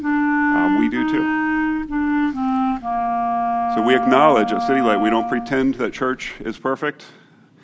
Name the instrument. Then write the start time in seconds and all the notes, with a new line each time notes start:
clarinet
0.00 D4
0.91 D#4
1.88 D4
2.32 C4
2.81 A#3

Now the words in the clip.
Um, we do too. So we acknowledge at City Light, we don't pretend that church is perfect.